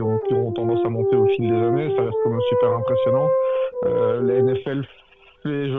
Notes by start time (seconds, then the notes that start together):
0.00 A4
0.22 G4
0.46 F4
0.94 G4
1.38 F4
1.84 G4
2.10 A4
2.33 B4
2.78 C5
3.72 B4
4.17 G4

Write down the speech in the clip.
ont, qui auront tendance à monter au fil des années. Ça reste quand même super impressionnant. La NFL fait, je